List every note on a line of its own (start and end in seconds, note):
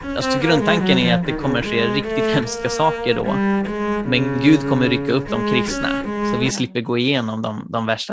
0.02 0.20 C#4
0.20 0.41 C4
0.41 0.60 A#3
0.60 0.80 G#3
0.80 1.00 F#3
1.03 1.23 F3
1.25 1.41 D#3
1.41 1.61 C#3
1.64 2.04 G#3
2.04 2.43 A3
2.43 3.24 A#3
3.24 3.65 G3
3.67 4.04 G#3
4.04 5.26 C#3
5.27 5.68 G#3
5.70 6.04 C#4
6.04 6.45 G#3